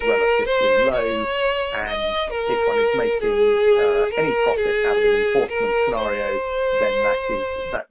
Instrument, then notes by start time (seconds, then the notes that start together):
violin
0.00 A#4
0.45 C5
0.93 C#5
1.87 D#5
2.30 A#4
3.20 G#4
4.11 A#4
4.56 G#4
5.48 A#4
5.97 C5